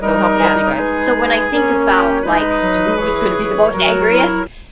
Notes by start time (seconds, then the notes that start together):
0.00 G3 D#4 A#4 D#5
0.75 G#3 G#4 B4
1.51 A#3 C#4 C#5
1.86 G4
2.22 G#3 D#4 B4 D#5
2.61 F#3
2.97 E3 G#4 C#5
3.72 F#3 F#4 A#4
4.08 E4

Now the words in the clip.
So it helped both of you guys. So when I think about like who is going to be the most angriest,